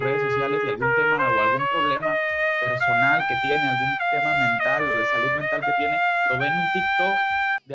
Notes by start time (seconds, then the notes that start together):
0.00 G#4
0.81 A#4
1.18 C5
1.58 C#5
2.01 D#5
2.79 F5
3.19 G5
3.99 F5
4.59 D#5
4.79 D5
5.40 D#5
5.61 F5
6.39 G5